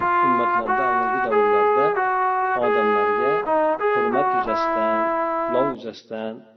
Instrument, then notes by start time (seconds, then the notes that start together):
trombone
0.00 F4
0.67 F#4
1.30 G#4
1.95 F#4
2.62 G#4
3.45 D#4
3.79 G#4
4.12 F#4
4.47 E4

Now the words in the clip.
ummatlarda avvalgi davrlarda odamlarga hurmat yuzasidan lov yuzasidan